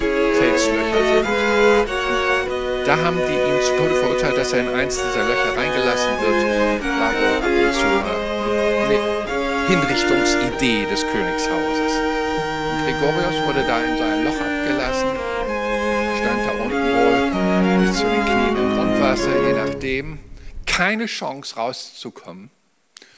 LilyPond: <<
  \new Staff \with { instrumentName = "violin" } { \time 4/4 \tempo 4 = 97 cis''4. dis''8 f''4 fis''4 | dis''1 | fis''4 gis''2 fis''4 | f''4 dis''2 f''4~ |
f''4 g''2.~ | g''1~ | g''4 gis''2 f''4 | dis''8 f''16 fis''16 f''4 dis''4 cis''4 | }
  \new Staff \with { instrumentName = "violin" } { \time 4/4 gis'4 a'4 b'4 cis''4 | b'1 | cis''4 dis''4 c''4 ais'4 | gis'8 ais'8 c''2 cis''4 |
ais'1~ | ais'1 | c''2. gis'4 | ais'4 gis'8 fis'4 f'4. | }
  \new Staff \with { instrumentName = "viola" } { \time 4/4 e'4. fis'8 gis'4 fis'4~ | fis'1~ | fis'2 f'8 dis'8 cis'8 dis'8 | f'8 g'8 gis'2. |
f'4 dis'2.~ | dis'1~ | dis'2. cis'4~ | cis'2 c'4 gis4 | }
  \new Staff \with { instrumentName = "cello" } { \time 4/4 cis'8 b8 a4 gis4 ais4 | b1 | ais4 b4 gis4 ais8 c'8 | cis'4 gis2 cis'4 |
d'4 dis'2. | dis2 dis'4~ dis'16 d'8. | c'8 ais8 gis2 cis'4 | fis4 gis4 gis,4 cis4 | }
>>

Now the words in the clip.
Felslöcher sind. Da haben die ihn zu Tode verurteilt, dass er in eins dieser Löcher reingelassen wird. War wohl ab und zu mal eine, eine Hinrichtungsidee des Königshauses. Und Gregorius wurde da in so ein Loch abgelassen, stand da unten wohl bis zu den Knien im Grundwasser, je nachdem. Keine Chance rauszukommen.